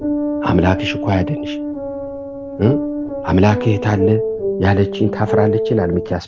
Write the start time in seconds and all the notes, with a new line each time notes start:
0.00 D4
1.73 C#4
2.62 D4
3.07 C#4
3.50 B3
3.96 A3
4.39 G3
5.25 A3